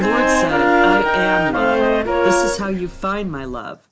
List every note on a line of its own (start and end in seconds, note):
0.00 0.50 C4
0.00 0.49 D#4
0.00 0.51 C5
0.00 0.49 G#5
0.49 1.01 D4
0.49 1.00 F4
0.49 1.53 A#4
0.49 1.00 F5
1.02 1.54 D#4
1.02 1.51 G5
1.51 2.06 A3
1.51 2.03 C4
1.51 2.04 C5
1.51 1.77 F5
1.78 2.04 D#5
2.03 2.57 A#3
2.03 2.55 F4
2.03 2.56 A#4
2.03 2.59 C#5